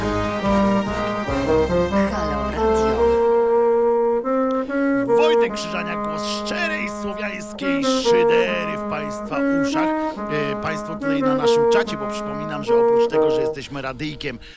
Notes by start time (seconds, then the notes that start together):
0.00 G#3
0.41 G3
0.85 G#3
1.25 C#3
1.46 D#3
1.68 F3
1.90 G3
2.10 G#3
2.55 A3
2.96 A#3
4.23 C4
4.68 C#4
5.06 A#3
5.47 G#3
7.60 C#4
7.81 C4
8.03 A#3
8.45 G#3
9.31 C#4
9.71 D#4
10.16 G#3
11.00 C#4
11.19 C4
11.41 A#3
11.86 G#3
12.65 A#3
13.11 D#3